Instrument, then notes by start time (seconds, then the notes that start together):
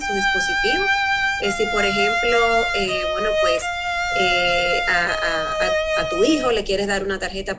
violin
0.00 G5
1.42 F5
2.88 D#5
3.61 F5
5.07 D#5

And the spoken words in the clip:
su dispositivo. Eh, si, por ejemplo, bueno, pues eh, a, tu hijo, le quieres dar una tarjeta